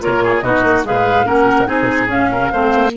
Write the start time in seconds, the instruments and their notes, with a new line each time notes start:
0.00 bassoon A#3, clarinet F4, oboe A#4, flute C#5
0.23 oboe G#4
0.40 bassoon B3, clarinet D#4, oboe F#4, flute D#5
0.63 bassoon A#3
0.84 bassoon G#3, clarinet G#4, oboe B4, flute F5
1.25 bassoon A#3, clarinet C#4, oboe A#4, flute F#5
1.66 bassoon C4, clarinet D#4, oboe G#4, flute G#5
2.07 bassoon C#4, clarinet C#4, flute F5
2.31 oboe A#4
2.52 bassoon A3, clarinet C4, oboe C5